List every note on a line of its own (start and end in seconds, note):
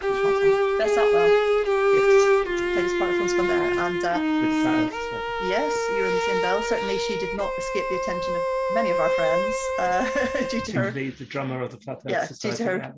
0.01 0.83 G4
0.83 1.65 G#4
1.65 2.45 G4
2.45 4.09 F4
4.12 4.91 D#4
4.91 7.37 A#4
7.39 10.67 C5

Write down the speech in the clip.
Who's what, what? Bess Atwell. Yes, Played as part of Homespun there. And uh, with the Flat Society. yes, you were in the same bill. Certainly, she did not escape the attention of many of our friends uh, due to her Simply the drummer of the Flat Earth Yeah, due to her- at